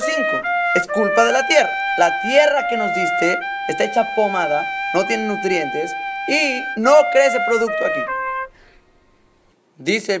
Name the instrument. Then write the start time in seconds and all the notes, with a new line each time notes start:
trumpet
0.00 D#5
0.43 F5
0.88 D5
1.29 G5
2.55 F5
3.40 G5
6.82 F5
7.66 D#5
8.07 C5